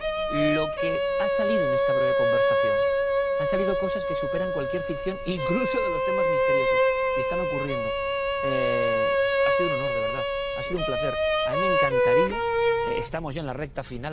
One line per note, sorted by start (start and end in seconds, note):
0.00 0.76 D#5
0.76 5.36 C#5
5.36 7.67 C5
7.67 10.75 C#5
10.77 11.52 D#5
11.52 11.90 C#5
11.90 12.29 B4
12.30 13.07 A#4